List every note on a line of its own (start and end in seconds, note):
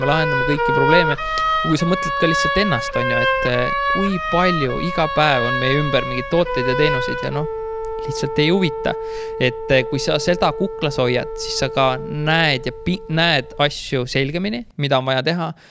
0.00 0.56 B4
0.56 1.15 A#4
1.17 1.75 D#5
1.78 2.93 C#5
2.93 3.51 C5
3.52 4.10 C#5
4.10 4.68 D#5
4.68 6.42 C#5
6.44 7.30 B4
7.30 13.71 A4